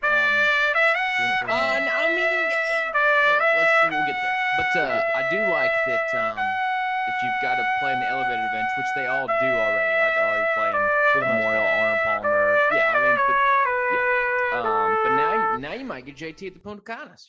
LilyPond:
\new Staff \with { instrumentName = "trumpet" } { \time 4/4 \tempo 4 = 123 d''4. e''8 fis''4 e''4~ | e''2 d''4 e''4 | fis''2 e''2~ | e''4 fis''2.~ |
fis''2. e''4~ | e''2 d''4 e''4~ | e''4 d''4 e''8 d''8 cis''4 | b'2 a'2 | }